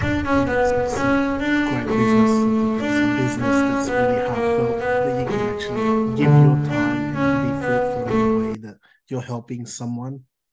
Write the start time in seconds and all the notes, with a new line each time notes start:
0.01 D4
0.25 C#4
0.47 B3
0.96 C#4
1.40 D4
1.89 A3
2.80 D4
3.40 C#4
3.87 B3
4.33 A#3
4.80 B3
5.29 G#3
5.75 A3
6.22 D3
6.69 D4
7.14 C#4
7.60 B3
8.09 A3